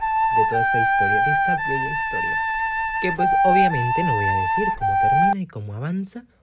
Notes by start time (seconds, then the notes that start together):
0.00 A5
0.53 G5
1.57 A5
3.17 G5
3.69 A5
4.80 G5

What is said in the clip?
de toda esta historia, de esta bella historia, que pues obviamente no voy a decir cómo termina y cómo avanza,